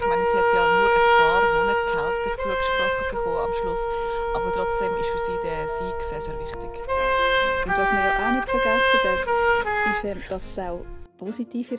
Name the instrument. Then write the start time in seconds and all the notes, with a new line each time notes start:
oboe
0.00 A#4
2.38 C5
3.13 A#4
6.87 C5
7.67 G4
8.47 C5
9.25 A#4
9.64 G#4